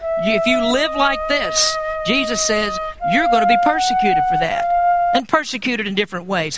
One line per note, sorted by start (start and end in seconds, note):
0.00 0.73 E5
0.73 2.95 D#5
2.99 3.70 F5
3.70 4.44 F#5
4.46 5.20 F5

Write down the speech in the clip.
if you live like this, Jesus says you're going to be persecuted for that. And persecuted in different ways.